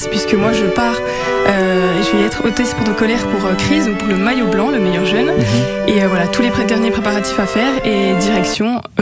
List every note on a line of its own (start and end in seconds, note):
0.00 0.38 D4
0.00 1.19 F#4
0.00 0.77 A4
0.00 1.18 D5
0.40 0.75 C#4
0.75 1.53 B3
0.75 1.52 B4
1.18 1.56 G4
1.18 1.57 E5
1.52 2.35 A#3
1.52 1.93 F#4
1.52 2.30 C#5
1.52 3.09 F#5
1.93 2.32 E4
2.30 2.74 B3
2.30 3.89 D4
2.30 3.86 B4
2.76 3.12 A3
3.09 3.90 G3
3.09 4.64 E5
3.89 4.67 A3
3.89 4.66 C#4
3.89 5.43 A4
4.66 5.45 D3
4.66 5.44 F#4
4.66 7.00 D5
5.43 7.01 G3
5.43 7.81 G4
5.43 6.99 B4
7.00 7.38 C4
7.00 8.55 C5
7.00 7.77 E5
7.38 7.77 A#3
7.80 8.55 A3
7.80 8.17 C4
7.80 8.55 F5
8.17 8.55 D4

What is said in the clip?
puisque moi je pars euh, et je vais être hôtesse protocolaire pour Chris donc pour le maillot blanc le meilleur jeune. Mhm. et voilà tous les derniers préparatifs à faire et direction